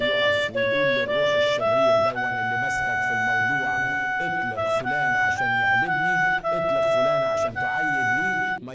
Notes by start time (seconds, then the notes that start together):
0.00 D5
0.54 C#5
1.07 D5
1.59 E5
2.14 F#5
4.55 E5
4.83 F#5
5.36 G5
5.86 F#5
6.42 E5
7.55 F#5